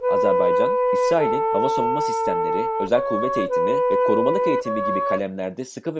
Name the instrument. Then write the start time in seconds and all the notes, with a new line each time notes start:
saxophone
0.00 B4
1.15 A4
2.91 C#5
3.48 B4
4.62 C#5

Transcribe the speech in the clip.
Azerbaycan, İsrail'in hava savunma sistemleri, özel kuvvet eğitimi ve korumalık eğitimi gibi kalemlerde sıkı ve